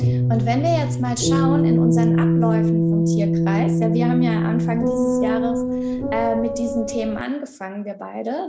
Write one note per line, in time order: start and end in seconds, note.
0.00 1.20 B2
1.22 4.80 E3
4.80 6.00 B3
6.01 7.21 C#4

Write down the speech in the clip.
Und wenn wir jetzt mal schauen in unseren Abläufen vom Tierkreis, ja, wir haben ja Anfang dieses Jahres äh, mit diesen Themen angefangen, wir beide.